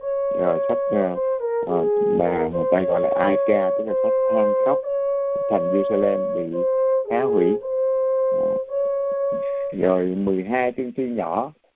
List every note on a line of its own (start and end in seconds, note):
0.00 1.10 C#5
1.13 1.40 C5
1.40 1.67 A#4
1.67 2.22 G#4
2.23 2.51 A#4
2.51 2.78 C5
2.78 3.87 C#5
3.87 4.83 C5
4.83 6.48 C#5
6.51 7.05 C5
7.05 7.60 G#4
7.61 8.67 C5
8.67 9.78 C#5